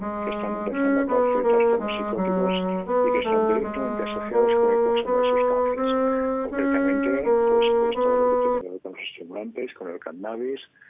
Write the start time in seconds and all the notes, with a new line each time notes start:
0.00 G#3
0.70 C#4
1.06 B3
1.42 A#3
1.78 G#3
2.16 F#3
2.86 B3
3.23 A3
3.62 G#3
4.31 A#3
5.04 B3
5.75 C4
6.51 C#4
7.24 A#3
7.94 B3